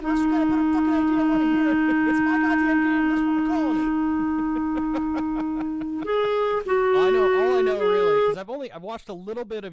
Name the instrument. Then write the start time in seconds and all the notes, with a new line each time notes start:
clarinet
0.00 D#4
6.04 G#4
6.65 F#4
7.76 G#4